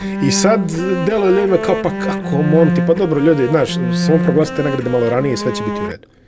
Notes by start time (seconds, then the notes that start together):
0.00 G3
0.77 C4
1.11 A#3
1.47 A3
1.87 G3
2.22 F3
2.99 A#3
3.67 F3
4.44 C4
4.81 A#3
5.17 G#3